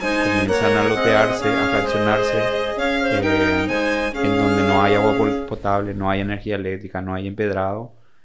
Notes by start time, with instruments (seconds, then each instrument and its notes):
0.00 bassoon G#3, viola D#4, clarinet C5, violin G#5
0.46 bassoon A#3, viola A#4, clarinet C#5, violin F#5
0.93 bassoon C4, viola G#4, clarinet D#5
1.39 bassoon C#4, clarinet C#5, violin F5
1.82 bassoon G#3, clarinet C5
1.89 violin D#5
2.76 bassoon C#4, clarinet C#5, violin F5
3.01 clarinet C5
3.19 viola D#4, bassoon D#4, clarinet A#4, violin G5
3.67 bassoon G#3, clarinet C5, violin G#5
4.12 viola C#4, bassoon C#4, clarinet G#4, violin F5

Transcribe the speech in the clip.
comienzan a lotearse, a fraccionarse, eh, en donde no hay agua potable, no hay energía eléctrica, no hay empedrado.